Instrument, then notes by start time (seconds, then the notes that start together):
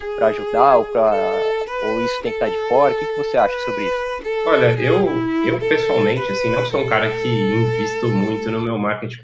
violin
0.00 G#4
1.10 A4
1.67 B4
2.25 A4
3.37 B4
4.24 A4
4.77 G#4
5.05 E4
5.60 A4
6.16 B4
6.70 A4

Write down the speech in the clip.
ajudar ou para ou isso tem que estar tá de fora? O que que você acha sobre isso? Olha, eu, eu pessoalmente, assim, não sou um cara que invisto muito no meu marketing